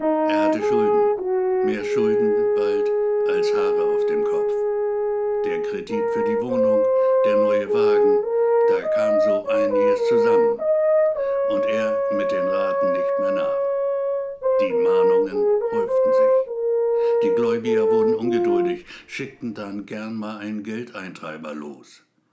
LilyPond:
\new Staff \with { instrumentName = "horn" } { \time 4/4 \tempo 4 = 102 dis'4 gis'4 fis'4 gis'4~ | gis'1~ | gis'2 ais'4 c''4~ | c''4 gis'4 ais'4 dis''4 |
cis''8 b'8 ais'4 dis''4 cis''4~ | cis''1~ | cis''8 c''8 ais'4 gis'8 ais'8 c''4 | ais'2 a'4 f'4 | }